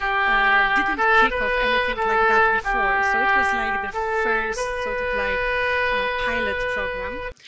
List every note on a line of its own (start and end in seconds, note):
0.00 0.97 G4
0.97 1.29 A4
1.30 1.95 B4
1.96 2.61 A4
2.64 3.93 G4
3.93 4.56 A4
4.56 7.32 B4